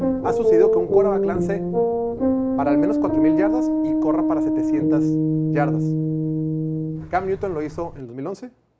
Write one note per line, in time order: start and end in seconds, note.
0.00 0.22 C4
0.24 0.42 A#3
0.42 0.86 A3
0.90 1.33 G3
1.34 1.73 F3
1.73 2.17 A#3
2.19 2.63 C4
2.63 3.07 D4
3.08 4.78 D#4
4.78 6.97 D#3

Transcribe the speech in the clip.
ha sucedido que un quarterback lance para al menos 4.000 yardas y corra para 700 yardas. Cam Newton lo hizo en 2011.